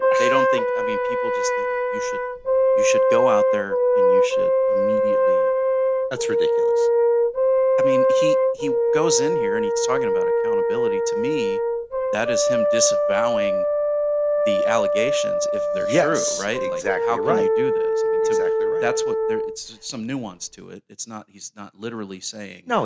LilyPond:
\new Staff \with { instrumentName = "horn" } { \time 4/4 \tempo 4 = 98 c''4 b'2. | c''2 b'4 c''4~ | c''2 ais'2 | c''2 ais'2~ |
ais'2.~ ais'8 c''8 | d''1~ | d''2. c''8 ais'8 | a'1 | }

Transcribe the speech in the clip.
Uh, they don't think I mean people just think oh you should you should go out there and you should immediately That's ridiculous. I mean he he goes in here and he's talking about accountability to me that is him disavowing the allegations if they're Yes, true, right? like exactly how can you do this? I mean to Exactly right. that's what there it's some nuance to it it's not he's not literally saying no,